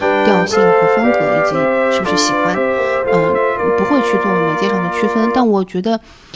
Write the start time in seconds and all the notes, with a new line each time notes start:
0.00 G3 D4 B4 G5
0.49 A3 A4 C5 F5
1.03 B3 G4 D5
1.51 C4 C5 E5
2.02 D4 F4 A4 D5
2.29 B4
2.52 C4 G4 C5 E5
2.77 A#3
3.03 A3 F4 F5
3.34 E5
3.56 A#3 A#4 D5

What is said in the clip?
调性和风格，以及是不是喜欢，嗯，不会去做媒介上的区分。但我觉得，